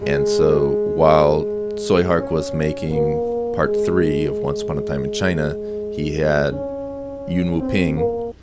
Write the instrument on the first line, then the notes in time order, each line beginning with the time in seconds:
tuba
0.00 G#3
2.17 C#4
2.90 A#3
3.61 G#3
6.51 C#4
7.59 C4
7.96 A#3